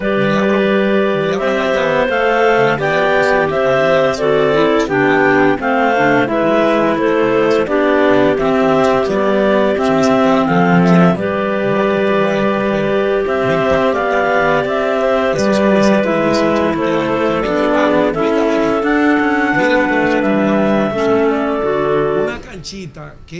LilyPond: <<
  \new Staff \with { instrumentName = "clarinet" } { \time 4/4 \tempo 4 = 86 d''2 e''4 f''4 | g''4 e''4 d''4 g''4 | f''4 e''4 c''4 d''4 | e''4 d''4 e''4 f''8 e''8 |
d''2. e''4 | f''4 e''4 d''4 e''4 | c''4 d''4 e''4 fis''4~ | fis''4 e''4. d''4. | }
  \new Staff \with { instrumentName = "clarinet" } { \time 4/4 b'2 c''2 | d''4 c''4 a'4 g'4 | c''4 b'4 a'4 g'4~ | g'2. a'4 |
b'2. c''4 | d''4. c''8 b'2 | a'4. gis'8 a'2 | b'2 a'2 | }
  \new Staff \with { instrumentName = "clarinet" } { \time 4/4 g'2. a'4 | g'2 fis'8 e'8 d'4 | c'8 d'8 e'2 d'4 | c'4 g4 c'2 |
g'1~ | g'2. e'4~ | e'4 d'4 e'4 d'4~ | d'2 cis'4 fis'4 | }
  \new Staff \with { instrumentName = "cello" } { \time 4/4 g2 c'8 b8 a4 | b4 c'2 b4 | a4 gis4 a4 b4 | c'4 b4 c'4 f4 |
g2. c'4 | b4 c'4 g4 gis4 | a4 b4 cis'4 d'8 cis'8 | b8 a8 g4 a4 d4 | }
>>